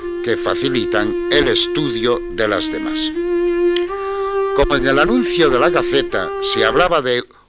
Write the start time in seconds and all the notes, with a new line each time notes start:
0.00 F4
2.42 D#4
3.14 F4
3.88 G4
4.62 F4
6.11 G4